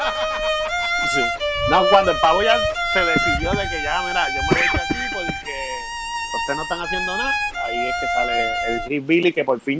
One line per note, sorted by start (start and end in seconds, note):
0.00 0.68 D#5
0.68 1.36 F5
1.39 2.03 D5
2.03 2.71 D#5
2.74 3.39 F5
3.39 5.43 G5
5.45 6.81 A#5
6.83 7.52 G#5
7.53 8.88 F5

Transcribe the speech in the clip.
Sí. No, cuando el pavo ya se decidió de que ya, mira, yo me voy de aquí porque ustedes no están haciendo nada, ahí es que sale el Hit Billy que por fin